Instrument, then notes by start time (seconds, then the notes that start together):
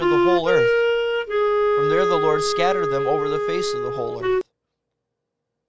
clarinet
0.00 F4
0.43 A#4
1.27 G#4
4.20 F#4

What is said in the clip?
of the whole earth. From there the Lord scattered them over the face of the whole earth.